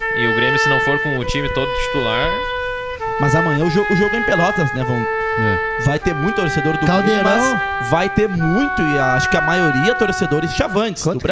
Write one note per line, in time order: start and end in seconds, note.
0.00 1.19 A4
1.22 2.99 B4
2.99 3.59 A4
3.59 4.79 G#4
4.79 5.99 A4
6.00 8.38 G4
8.38 10.78 F#4